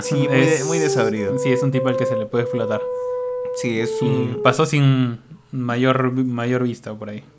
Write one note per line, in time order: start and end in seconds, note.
0.00 0.56 B4
0.56 1.14 G4
1.15 1.70 B4
1.70 2.28 C5
2.31 3.76 B4
3.76 4.30 A4
4.30 4.58 G#4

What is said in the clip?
Sí, muy de- muy desabrido. Sí, es un tipo al que se le puede explotar. Sí, es Y pasó sin mayor, mayor vista por ahí.